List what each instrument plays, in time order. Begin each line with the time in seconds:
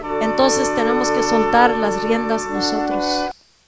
0.00 bassoon D3, clarinet F#4, oboe A4, flute D5
2.47 bassoon D4, flute F#5
2.89 oboe B4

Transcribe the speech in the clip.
entonces tenemos que soltar las riendas nosotros.